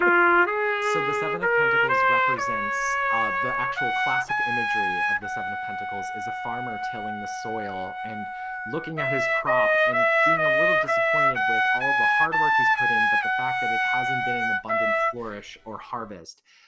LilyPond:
\new Staff \with { instrumentName = "trumpet" } { \time 4/4 \tempo 4 = 127 f'4 gis'2 ais'4 | c''4 cis''2. | fis''4 gis''2 fis''4~ | fis''1~ |
fis''2. e''4 | dis''4 e''4 dis''4 e''4 | fis''4 gis''4 a''4 gis''4 | fis''2. e''4 | }